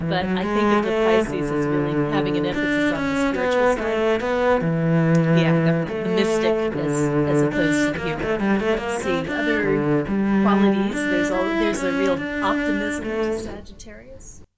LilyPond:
\new Staff \with { instrumentName = "cello" } { \time 4/4 \tempo 4 = 143 e8 fis8 gis4 a4 d4~ | d2 d'4 cis'4 | b4 a4 b4 e4~ | e2 a2 |
d2 d'4 ais8 a8 | g8 a8 ais8 c'8 d'4 d4 | g2 d'4 e'4 | cis'4 d'2 a4 | }